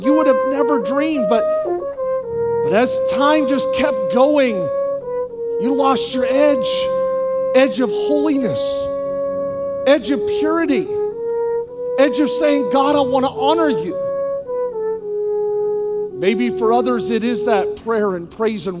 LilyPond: \new Staff \with { instrumentName = "horn" } { \time 4/4 \tempo 4 = 108 c''4 ais'8 cis''8 dis''4 f'16 cis''16 c''8 | ais'4 c''2. | cis''4 b'8 ais'4. c''4~ | c''2 gis'4 cis''4~ |
cis''2 gis'4 fis'8 gis'8 | ais'4 b'2. | a'4 cis''4 b'8 a'8 gis'4~ | gis'4 fis'2 gis'4 | }